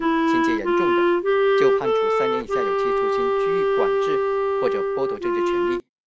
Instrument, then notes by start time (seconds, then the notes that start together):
clarinet
0.00 E4
0.62 F4
1.22 G4
1.81 A4
2.48 G4
5.20 F4